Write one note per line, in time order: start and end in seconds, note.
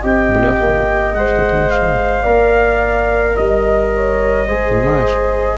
0.00 0.58 C4
0.00 1.14 G4
0.00 2.22 D#5
0.00 1.14 G5
0.60 1.12 A#3
1.12 2.24 G#3
1.12 2.24 C5
1.12 1.70 F#5
1.70 3.36 F5
2.22 3.36 A#3
2.22 4.47 A#4
2.22 3.34 D5
3.34 4.49 G3
3.34 3.90 D#5
3.34 5.57 D#5
3.95 4.47 C#5
4.47 5.57 G#3
4.47 5.57 G#4
4.47 5.57 C5